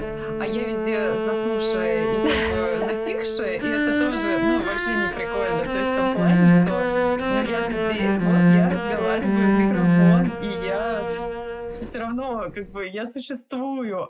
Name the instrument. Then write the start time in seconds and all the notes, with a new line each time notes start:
cello
0.00 A3
3.60 D4
4.11 E4
4.63 F4
5.13 A#3
5.65 C4
6.16 F3
6.68 B3
7.19 C4
7.45 A#3
7.71 A3
7.98 G3
8.19 F3
8.73 A#3
8.96 A3
9.23 G3
9.73 F3
10.27 A#3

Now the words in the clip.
а я везде заснувшая и как бы затихшая, и это тоже, ну, вообще не прикольно. То есть в том плане, что, ну, я же здесь, вот, я разговариваю в микрофон, и я все равно, как бы, я существую.